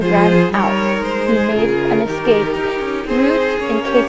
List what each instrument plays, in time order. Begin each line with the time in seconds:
0.00 cello F3, viola F4, violin G#4 C5
0.49 cello G3, viola D#4, violin A#4 C#5
0.99 cello G#3, violin C5
1.28 violin G#4
1.54 cello C#3, viola F4, violin A#4
2.05 cello D#3, viola D#4, violin G4
2.55 cello D#4
2.79 cello C#4
3.04 cello C4, violin G#4 C5
3.58 cello A#3, viola C#4, violin C#5
3.84 violin G4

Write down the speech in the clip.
ran out. We made an escape route in case